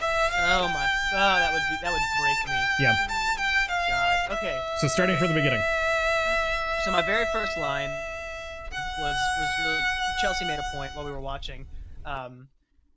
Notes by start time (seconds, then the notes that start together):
0.00 E5
0.30 F5
0.62 G5
1.84 A5
2.46 G5
3.08 A5
3.37 G5
3.68 F5
4.30 E5
8.70 F#5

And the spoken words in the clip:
Oh my. Oh, that would be that would break me. Yeah. Mhm. God. Okay. So starting Okay. from the beginning. Okay. So my very first line was was really Chelsea made a point while we were watching. Um,